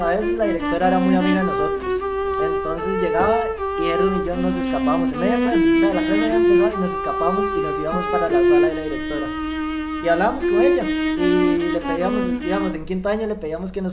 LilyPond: \new Staff \with { instrumentName = "viola" } { \time 4/4 \tempo 4 = 150 g'8 f'8 e'8 d'8 c'4 d'8 g'8~ | g'8 fis'8 g'2 a'4~ | a'4 g'4.~ g'16 c'4~ c'16~ | c'8. b4 e'4 dis'4 f'16~ |
f'8. g'2. gis'16~ | gis'8. f'4 dis'2~ dis'16~ | dis'2 f'4 dis'4 | d'4 dis'8 cis'8 b4 dis'4 | }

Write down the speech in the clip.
a veces la directora era muy amiga de nosotros. Entonces llegaba y Gerson y yo nos escapábamos en media clase. O sea, la clase había empezado y nos escapábamos y nos íbamos para la sala de la directora. Y hablábamos con ella y le pedíamos, digamos, en quinto año le pedíamos que nos